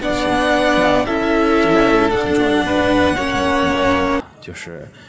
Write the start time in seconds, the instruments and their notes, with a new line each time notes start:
0.00 cello B3, viola D4, violin D5 F#5
1.05 cello C#4, viola E4, violin A4 E5
2.10 cello D4, viola D4, violin F#5
2.65 violin B4
3.15 cello A#3, viola C#4, violin C#5